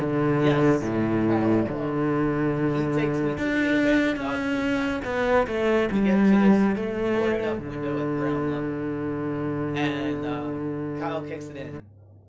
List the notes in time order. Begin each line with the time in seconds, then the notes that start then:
0.00 D3
0.80 A2
1.68 D3
3.37 D4
4.16 C#4
5.04 B3
5.47 A3
5.91 G3
6.76 A3
7.58 D3